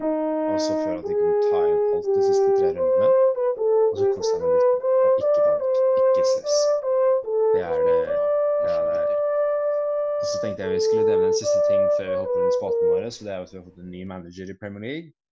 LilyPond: \new Staff \with { instrumentName = "horn" } { \time 4/4 \tempo 4 = 147 dis'2~ dis'8 gis'4.~ | gis'4 g'4.~ g'16 c''4~ c''16~ | c''16 b'8 a'4 g'8 a'8 b'4 c''16~ | c''8. d''4 c''2 d''16~ |
d''8. c''4 a'4 b'4 d''16~ | d''1~ | d''2 a'2 | d''4. cis''8 b'4 ais'4 | }